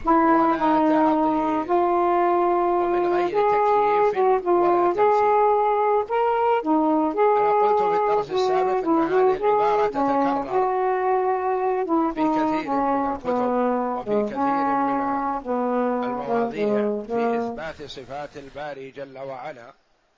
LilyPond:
\new Staff \with { instrumentName = "saxophone" } { \time 4/4 \tempo 4 = 109 e'4 dis'2 f'4~ | f'2 gis'4. fis'8 | f'4 gis'2 ais'4 | dis'4 gis'2 fis'4 |
e'8 fis'8 gis'4 cis'4 fis'4~ | fis'4. e'8 dis'4 cis'4 | b4. gis8 cis'2 | b4. ais8 gis4 ais4 | }